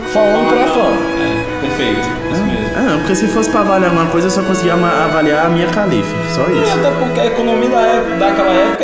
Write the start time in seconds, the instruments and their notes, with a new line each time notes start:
0.00 cello D#4, viola F#4, violin B4 F#5
0.71 cello C#4, viola E4, violin G#5
1.44 viola D#4, violin F#5
1.52 cello B3
2.20 cello E4, viola E4, violin G#5
2.95 cello D#4
3.65 cello C#4, violin C#5
4.07 cello B3
4.39 cello A3, violin F#5
5.11 cello B3, viola D#4, violin B4
5.48 violin E5
5.85 cello E3, viola G#4
7.31 cello B3, viola F#4, violin D#5
8.04 cello C#4, viola E4, violin E5
8.42 violin A#4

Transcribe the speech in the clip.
fã pra fã. É, perfeito, isso mesmo. Ah, não, porque se fosse pra avaliar alguma coisa, eu só conseguia avaliar a minha calife. Só E isso. até porque a economia da época, daquela época